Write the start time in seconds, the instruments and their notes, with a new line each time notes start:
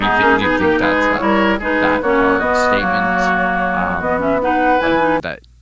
0.00 bassoon G#3, clarinet B3, oboe D#4, flute G#4
0.19 bassoon A#3, clarinet C#4
0.40 bassoon B3, clarinet D#4, oboe G#4
0.59 bassoon A#3, oboe G4, flute A#4
0.79 bassoon G#3, oboe G#4, flute B4
1.17 bassoon G3, clarinet E4, oboe A#4, flute C#5
1.59 bassoon G#3, clarinet D#4, oboe G#4, flute B4
2.02 bassoon A#3, clarinet C#4, oboe F#4, flute C#5
2.39 clarinet B3, bassoon B3, flute D#5
2.77 bassoon F#3, clarinet A#3, flute C#5
4.00 bassoon B3, clarinet B3, flute D#5
4.18 clarinet C#4, flute E5
4.41 clarinet D#4, oboe B4, flute F#5
4.79 bassoon E3, clarinet E4, flute G#5
4.99 clarinet D#4